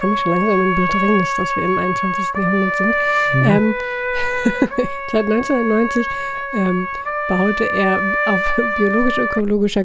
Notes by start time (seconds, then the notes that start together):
0.00 C#5
2.34 D5
3.49 B4
4.70 C#5
7.04 D5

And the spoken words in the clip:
komme ich schon langsam in Bedrängnis, dass wir im 21. Jahrhundert sind. Mhm. Ähm, seit 1990 ähm, baute er auf biologisch-ökologischer